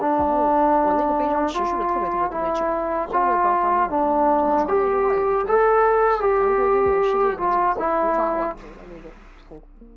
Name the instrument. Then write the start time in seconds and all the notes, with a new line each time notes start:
trombone
0.00 D4
1.53 F4
2.31 E4
3.12 F4
3.90 D4
4.67 G4
5.48 A4
6.20 G4
7.37 F4
7.78 E4